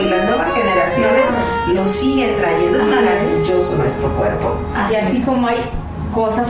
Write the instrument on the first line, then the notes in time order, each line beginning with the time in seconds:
violin
0.00 D#5
0.46 C#5
0.90 C5
1.31 A#4
1.77 G#4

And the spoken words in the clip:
y las nuevas generaciones lo siguen trayendo. Es Así maravilloso nuestro cuerpo. Y así como hay cosas